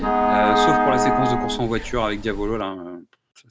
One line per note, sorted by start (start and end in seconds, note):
0.00 1.61 G#3
0.00 1.60 B3
0.00 1.60 D#4
0.00 1.61 G#4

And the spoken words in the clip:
Euh, sauf pour la séquence de course en voiture avec Diavolo, là.